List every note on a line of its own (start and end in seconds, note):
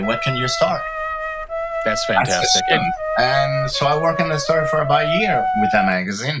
0.01 0.72 E5
0.72 1.46 D#5
1.48 2.22 E5
2.24 2.96 F#5
2.96 3.70 D#5
3.72 4.45 C#5
4.45 4.82 D#5
4.82 5.19 E5
5.19 5.92 F#5